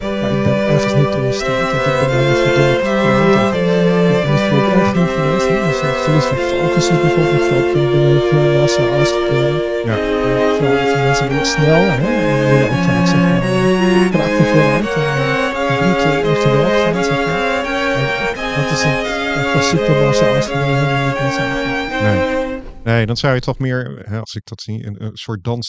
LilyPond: <<
  \new Staff \with { instrumentName = "violin" } { \time 4/4 \tempo 4 = 85 d''2 e''4 f''4 | e''4 d''2 e''4~ | e''4 f''2 d''4~ | d''2 dis''4 f''4 |
g''4 gis''2 ais''4 | gis''4 fis''4 f''4 dis''4 | f''4 g''4 gis''4 f''4 | dis''4 f''4 g''2 | }
  \new Staff \with { instrumentName = "violin" } { \time 4/4 b'2 c''2~ | c''2 b'4 c''4~ | c''2. ais'4~ | ais'2 gis'2 |
ais'4 c''4 cis''2 | c''4 cis''2 c''4 | cis''2 dis''4. cis''8 | c''4 cis''2 c''4 | }
  \new Staff \with { instrumentName = "viola" } { \time 4/4 g'2. f'4 | g'4 a'4 g'2~ | g'4 f'2.~ | f'2 dis'4 cis'4~ |
cis'4 dis'4 cis'4 fis'8 f'8 | dis'4 ais'4 gis'2~ | gis'4 ais'4 gis'2~ | gis'2 cis'4 dis'4 | }
  \new Staff \with { instrumentName = "cello" } { \time 4/4 g2 c'8 b8 a4 | g4 f4 g4 c'4 | b4 a2 ais4~ | ais2 c'4 cis'4 |
ais4 gis4 f4 fis4 | gis4 ais8 c'8 cis'4 gis4 | cis'8 c'8 cis'8 ais8 c'4 cis'4 | gis4 cis'4 ais4 c'4 | }
>>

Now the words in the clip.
ja, ik ben ergens niet toe in staat, of ik ben daar niet voldoende op getraind, of ik ben niet voorbereid genoeg geweest. Hè? Dus het verlies van focus is bijvoorbeeld een groot punt binnen het eh, martial arts gebeuren. Ja. Eh, vooral heel veel mensen willen snel hè? en willen ook vaak zeg maar eh, met krachten vooruit en dan brute in het geweld gaan, zeg maar. Maar eh, dat is in het eh, klassieke martial arts gebeuren helemaal niet noodzakelijk. nee. Nee, dan zou je toch meer, hè, als ik dat zie, een, een soort dans